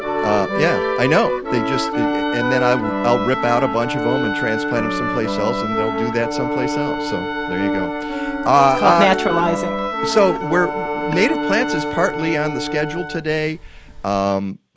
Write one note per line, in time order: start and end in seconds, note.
0.00 0.47 D3
0.00 0.48 F#4
0.00 0.49 A4
0.00 1.42 D5
0.47 0.71 G3
0.47 1.19 G4
0.47 1.42 B4
0.71 0.95 A3
0.97 1.41 B3
1.19 1.42 F#4
1.41 1.89 C#4
1.41 1.91 E4
1.41 2.36 A4
1.41 1.91 E5
1.91 2.38 D4
1.91 3.32 D4
1.91 2.83 F#5
2.37 2.86 B3
2.37 3.32 B4
2.83 3.29 G3
2.83 3.77 E5
3.29 3.76 A3
3.29 3.79 C#4
3.29 5.21 A4
3.77 4.71 D3
3.77 5.68 D4
3.77 4.74 F#5
4.74 5.22 F#3
4.74 5.21 D5
5.21 5.68 G3
5.21 5.68 B4
5.21 6.16 E5
5.68 6.15 A3
5.68 6.15 C#4
5.68 8.52 A4
6.15 7.56 D3
6.15 9.93 D4
6.15 8.50 F#5
7.57 8.04 D4
8.08 8.52 C#4
8.50 9.00 B3
8.50 8.98 B4
8.50 8.97 G5
8.98 9.42 A3
8.98 9.45 F#4
8.98 9.44 F#5
9.42 9.89 G3
9.42 9.94 B4
9.42 10.38 E5
9.90 10.38 A3
9.90 10.40 C#4
9.90 13.24 A4
10.40 13.24 D3
10.40 13.23 D4
10.40 13.23 F#5